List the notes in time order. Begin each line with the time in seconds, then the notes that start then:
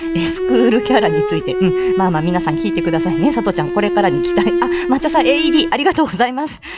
0.00 E4
0.35 F#4
0.70 G#4
1.40 F#4
2.12 E4
3.53 F4
5.00 E4